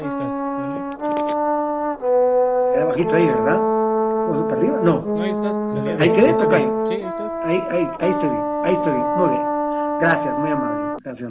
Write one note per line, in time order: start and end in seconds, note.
0.00 0.99 C#4
0.99 1.98 D4
1.98 2.98 B3
3.00 5.00 A3
5.00 6.00 G#3
6.00 7.00 A3
7.00 7.99 E4
7.99 10.99 D4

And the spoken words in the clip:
ahí estás. Dale. Queda bajito ahí, ¿verdad? ¿Puedo para arriba? No. No, ahí estás. Ahí quedé, Tocayo. Sí, ahí estás. Ahí, ahí, ahí estoy bien. Ahí estoy bien. Muy bien. Gracias, muy amable. Gracias,